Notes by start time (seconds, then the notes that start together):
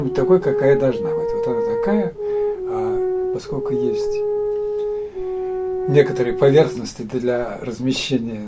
0.00 F#4
0.40 G#4
0.86 A#4
2.14 G#4
2.55 F#4
3.45 G#4
5.12 F#4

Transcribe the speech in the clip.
быть такой, какая должна быть. Вот она такая, а поскольку есть некоторые поверхности для размещения